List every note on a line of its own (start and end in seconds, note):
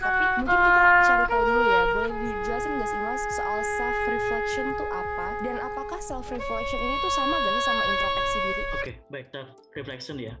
0.00 0.41 F#4
0.46 1.29 F4
1.29 2.08 A#4
2.08 6.38 G#4
6.38 8.85 C#5